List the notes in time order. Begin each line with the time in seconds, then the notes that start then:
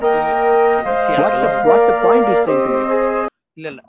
0.00 A#3 A#4 D#5 G5
0.83 G#3 C5 F5
1.64 A#3 A#4 D5
2.45 C4 G4 C5 D#5
2.89 G#4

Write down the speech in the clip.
இல்ல. What's the point is trying to make இல்ல இல்ல.